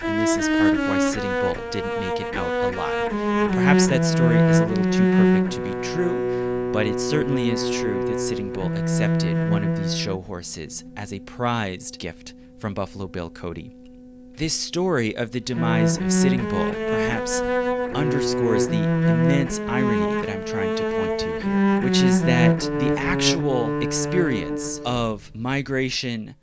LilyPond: \new Staff \with { instrumentName = "cello" } { \time 4/4 \tempo 4 = 77 e'8 dis'8 cis'8 b8 ais4 b8 ais8 | gis8 fis8 e4 fis4 b,4~ | b,2. e4~ | e4 b2.~ |
b1 | e8 fis8 gis8 a8 b4 b,4 | e4 gis4 a4. g8 | fis8 e8 d8 cis8 d2 | }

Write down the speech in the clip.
and this is part of why Sitting Bull didn't make it out alive. Perhaps that story is a little too perfect to be true, but it certainly is true that Sitting Bull accepted one of these show horses as a prized gift from Buffalo Bill Cody. This story of the demise of Sitting Bull perhaps underscores the immense irony that I'm trying to point to here, which is that the actual experience of migration,